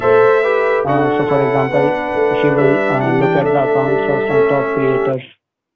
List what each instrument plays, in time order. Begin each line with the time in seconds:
0.00 tuba A3, trombone A4, horn C5, trumpet E5
0.42 trombone G4, horn B4
0.86 tuba D4, trombone F#4, horn A4, trumpet F#5
1.27 tuba C#4, trombone E4
1.69 tuba B3, trombone D4, horn B4
2.14 tuba A3
2.57 tuba G3, trumpet E5
3.00 tuba E3, horn G4, trumpet F#5
3.21 trumpet G5
3.42 tuba A3, horn A4, trumpet E5
3.86 tuba G3
4.27 tuba A3, trombone C#4
4.73 horn G4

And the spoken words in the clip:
रहेगी। So for example if you will look at the accounts of some top creators